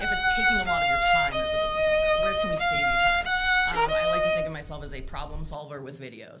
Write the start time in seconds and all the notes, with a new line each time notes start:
0.00 F#5
0.66 F5
1.31 D#5
2.59 F5
3.25 F#5
3.74 A#4
3.88 D#5